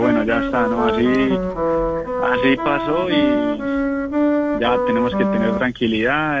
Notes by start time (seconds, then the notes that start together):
0.00 D4
0.26 C#4
0.52 B3
0.75 A3
1.03 G#3
1.28 F#3
1.54 E3
2.03 B3
2.56 E4
3.07 D4
3.57 C#4
4.10 D4
4.63 B3
5.10 G3